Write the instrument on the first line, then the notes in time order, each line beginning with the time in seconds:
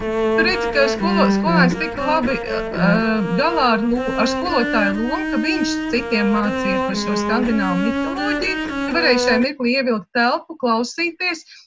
cello
0.00 A3
0.48 A#3
0.73 A3
0.99 G3
1.46 F3
1.72 A#3
1.98 C4
2.26 A#3
2.46 A3
2.76 F3
2.99 A#3
3.96 C4
4.48 D4
4.95 D#4
5.96 A#3
6.43 C4
6.93 G#3
7.49 C#4
8.17 D4
8.45 D#4
8.69 C#4
8.91 B3